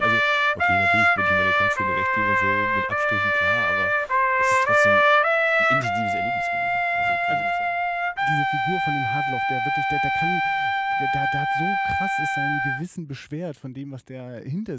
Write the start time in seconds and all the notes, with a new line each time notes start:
0.00 D5
0.59 F5
1.17 D5
1.76 C5
2.90 D5
4.09 C5
4.66 D5
5.23 E5
5.83 F5
8.16 G5